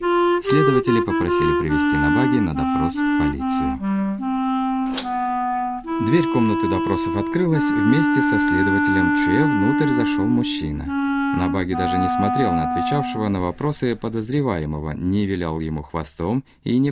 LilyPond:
\new Staff \with { instrumentName = "clarinet" } { \time 4/4 \tempo 4 = 144 f'4 g'4 f'8 e'8 f'4 | d'2 c'4 d'4 | c'4 g4 c'2 | b2 e'2~ |
e'2 d'2~ | d'1~ | d'2 cis'2 | b1 | }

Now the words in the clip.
Следователи попросили привести Набаги на допрос в полицию. Дверь комнаты допросов открылась, вместе со следователем Че внутрь зашел мужчина. Набаги даже не смотрел на отвечавшего на вопросы подозреваемого, не вилял ему хвостом и не